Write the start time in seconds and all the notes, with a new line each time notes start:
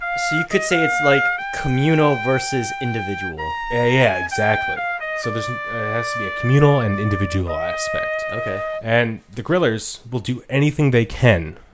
0.00 F5
0.50 D#5
0.70 F5
1.37 G5
3.37 A#5
4.05 G#5
4.31 G5
4.76 F5
5.00 D#5
5.23 D5
7.46 D#5